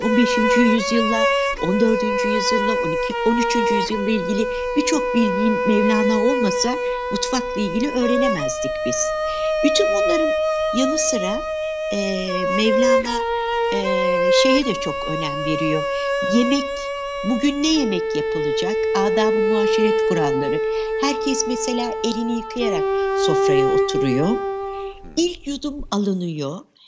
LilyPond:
\new Staff \with { instrumentName = "violin" } { \time 4/4 \tempo 4 = 77 b'4 cis''4 b'2 | ais'4 b'2.~ | b'2~ b'16 cis''8 dis''4~ dis''16~ | dis''2.~ dis''8. cis''16~ |
cis''16 c''8 ais'4 c''4 cis''4~ cis''16~ | cis''2~ cis''8. a'4~ a'16~ | a'1~ | a'4 g'2. | }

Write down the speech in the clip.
15. yüzyılla, 14. yüzyılla, 12, 13. yüzyılla ilgili birçok bilgi Mevlana olmasa mutfakla ilgili öğrenemezdik biz. Bütün bunların yanı sıra e, Mevlana e, şeye de çok önem veriyor. Yemek Bugün ne yemek yapılacak? Adab-ı muaşeret kuralları. Herkes mesela elini yıkayarak sofraya oturuyor. İlk yudum alınıyor